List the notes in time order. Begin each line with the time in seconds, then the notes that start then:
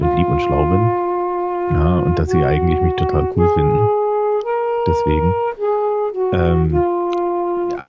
0.00 F4
2.23 F#4
3.34 G#4
4.42 A#4
5.56 G#4
6.11 F#4
6.67 F4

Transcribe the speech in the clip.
und lieb und schlau bin. Ja, und dass sie eigentlich mich total cool finden. Deswegen. Ähm, ja,